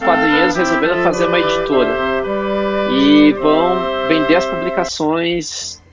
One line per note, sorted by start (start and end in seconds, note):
0.00 0.28 A3
0.00 0.28 C4
0.00 0.54 A4
0.00 0.53 F5
0.29 0.57 B3
0.29 0.56 D4
0.53 0.84 C4
0.53 0.84 E4
0.53 0.82 G4
0.53 1.09 E5
0.82 1.40 F3
0.82 1.10 A4
0.88 1.13 F4
1.10 4.89 G4
1.10 1.68 B4
1.10 1.66 D5
1.40 1.68 E3
1.69 1.96 D3
1.69 2.22 C5
1.69 2.25 E5
1.96 2.24 C3
2.22 3.37 G3
2.22 3.35 B4
2.22 3.39 D5
3.35 4.89 C4
3.35 4.89 C5
3.35 4.89 E5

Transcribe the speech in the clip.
quadrinheiros resolveram fazer uma editora e vão vender as publicações